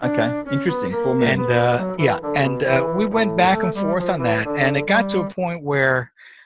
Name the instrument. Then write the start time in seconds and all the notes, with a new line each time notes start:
bassoon
0.01 D4
0.45 C#4
0.67 B3
0.91 A#3
1.36 B3
1.77 F#3
1.97 E3
2.22 D3
2.41 B2
2.65 E3
3.10 A2
3.51 A3
3.74 G3
3.97 F3
4.17 E3
4.43 D3
4.86 G3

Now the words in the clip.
Okay. Interesting. Four million. And uh, yeah, and uh, we went back and forth on that, and it got to a point where,